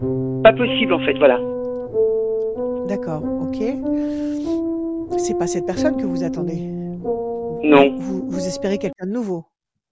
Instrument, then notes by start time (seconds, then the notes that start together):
tuba
0.00 C3
0.64 C4
1.25 B3
1.92 A3
2.55 B3
3.21 C4
3.82 D4
4.44 E4
5.10 F4
5.76 C4
6.35 F3
7.04 A#3
7.68 C4
8.33 C#4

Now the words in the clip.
pas possible en fait, voilà. D'accord, ok. C'est pas cette personne que vous attendez. Non. vous, vous espérez quelqu'un de nouveau.